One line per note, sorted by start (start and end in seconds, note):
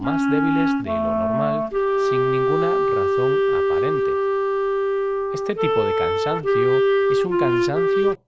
0.00 0.83 C#4
0.83 1.69 A3
1.71 5.55 G4
5.55 6.41 A4
6.43 7.28 G4
7.28 7.71 F4
7.71 8.14 G4